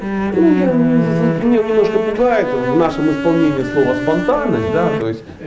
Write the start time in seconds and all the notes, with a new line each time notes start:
0.00 G3
0.33 F#3
0.68 E3
1.43 A3
2.17 B3
2.89 C#4
3.61 D4
4.34 A3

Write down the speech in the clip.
Там... Ну, я, меня немножко пугает в нашем исполнении слова спонтанность, да, то есть